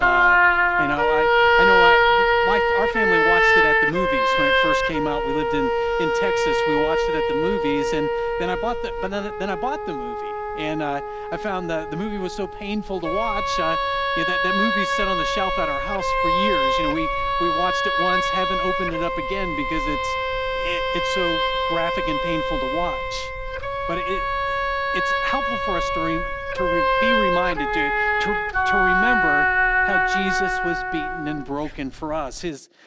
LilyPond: \new Staff \with { instrumentName = "oboe" } { \time 4/4 \tempo 4 = 61 f'4 ais'2 a'4 | c''4 ais'2.~ | ais'4~ ais'16 gis'2~ gis'8.~ | gis'4~ gis'16 cis''2~ cis''8.~ |
cis''16 c''4 cis''2 c''8.~ | c''1 | cis''2. c''4 | gis'4 fis'2. | }